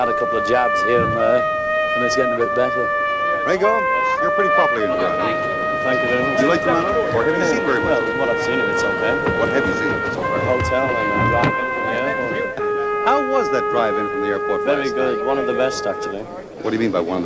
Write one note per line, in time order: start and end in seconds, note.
0.00 1.18 D5
1.18 2.38 D#5
2.39 3.59 D5
3.63 4.16 C5
4.16 4.76 D5
4.79 7.19 D#5
7.19 10.19 A#4
10.22 12.58 C5
12.58 16.18 G#4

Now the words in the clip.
had a couple of jabs here and there, and it's getting a bit better. Ringo, yes. you're pretty popular in Toronto. Thank you very much. Do you like Toronto, or have you seen very much? Well, what I've seen of it's okay. What have you seen of it so far? Hotel and uh, driving, yeah. How was that drive-in from the airport? Very good, night? one of the best actually. What do you mean by one